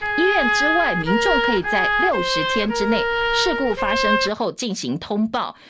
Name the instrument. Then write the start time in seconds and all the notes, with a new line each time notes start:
oboe
0.00 G#4
1.05 A#4
1.63 G#4
2.12 C5
2.69 A#4
3.76 C5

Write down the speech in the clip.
医院之外，民众可以在六十天之内事故发生之后进行通报。